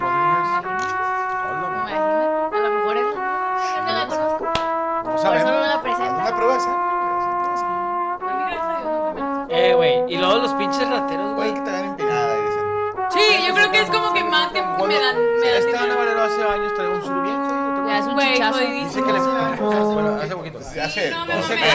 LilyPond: \new Staff \with { instrumentName = "trombone" } { \time 4/4 \tempo 4 = 95 f'4 fis'2 dis'4 | gis'4 fis'4. dis'8 e'4 | dis'4~ dis'16 f'16 fis'8 f'2~ | f'4 fis'8 e'8 dis'8 cis'8 b4 |
cis'2. gis'4~ | gis'8 fis'16 f'16 fis'4 f'4 fis'8 gis'8 | ais'4 gis'2 cis'4~ | cis'2 c'4 gis4 | }